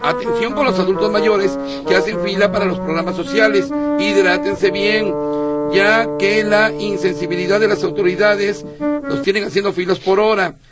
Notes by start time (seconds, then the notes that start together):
0.00 B3
0.24 A#3
0.48 G#3
0.66 F#3
0.93 E3
1.14 D#3
1.36 C#3
1.83 D#3
2.11 F3
2.32 F#3
3.22 C#4
3.68 D4
4.59 D3
8.79 D4
9.01 C#4